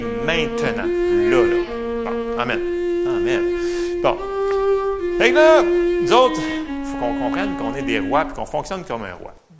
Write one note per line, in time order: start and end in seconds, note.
0.00 0.83 A#3
0.83 1.66 F4
1.67 2.50 A#3
2.51 4.17 F4
4.17 4.99 G4
4.99 6.23 F4
6.23 6.64 D#4
6.66 8.33 C#4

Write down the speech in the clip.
maintenant. Là, là. Bon, Amen. Amen. Bon. Fait que là, nous autres, il faut qu'on comprenne qu'on est des rois puis qu'on fonctionne comme un roi.